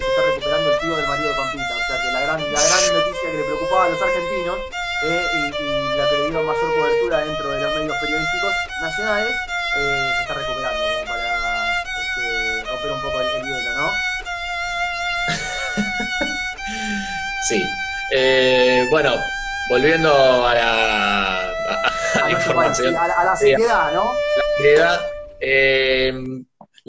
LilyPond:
\new Staff \with { instrumentName = "violin" } { \time 4/4 \tempo 4 = 76 c''8 d''8 e''4 f''4 d''4 | c''2 f''4 d''4 | ais'4 dis''4 f''4 fis''4 | f''4 dis''4 f''4 fis''4 |
dis''4 fis''4 f''4. fis''8~ | fis''4 g''2 a''4 | g''2 fis''4 e''4~ | e''2 d''2 | }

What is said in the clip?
se está recuperando el tío del marido de Pampita. O sea que la gran, la gran noticia que le preocupaba a los argentinos eh, y, la que le dieron mayor cobertura dentro de los medios periodísticos nacionales, eh, se está recuperando, como para este, romper un poco el, hielo, ¿no? sí. bueno, volviendo a la, a, información. a, la seriedad, ¿no? La seriedad. Eh,